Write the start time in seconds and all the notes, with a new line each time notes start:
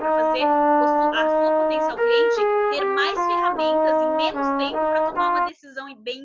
0.00 D#4
0.39 D4
1.14 D#4
1.97 A#4
2.36 G#4
2.78 G4
3.15 F4
3.55 D#4
4.33 C#4
4.73 D#4
5.15 F4